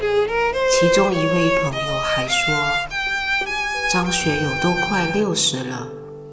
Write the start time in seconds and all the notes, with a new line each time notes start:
0.00 G#4
0.28 A#4
0.52 C5
1.12 C#5
1.72 D#5
2.28 F5
2.90 G5
3.46 G#5
4.05 G5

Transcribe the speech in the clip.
其中一位朋友还说：“张学友都快六十了，